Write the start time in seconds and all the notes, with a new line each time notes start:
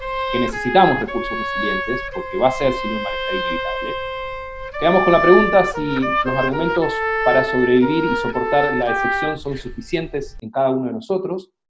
0.00 C5
0.51 G#4
1.07 C#5
2.12 C5
4.72 D5
5.74 A#4
6.01 D5
6.25 C5
6.52 A#4
6.81 A4
7.81 A#4
8.33 A4
8.85 G4